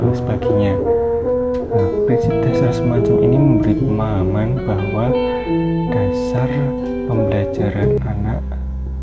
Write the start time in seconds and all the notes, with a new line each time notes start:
0.01 B2
0.41 B3
0.84 A#3
1.23 B3
1.70 A#3
1.91 G#3
2.08 A#3
2.50 B3
2.94 G#3
3.34 D#4
3.79 C#3
4.19 F#3
5.07 B3
5.45 E3
5.86 B3
7.14 C#4
7.57 F#3
7.79 G#3